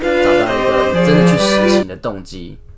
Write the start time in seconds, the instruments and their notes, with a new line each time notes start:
0.00 cello D4, viola F4, violin B4 F5
0.45 cello C4, viola G4, violin C5 D#5
0.92 cello F3, viola G#4, violin D5
1.36 cello G3, viola G4, violin B4
1.61 viola F4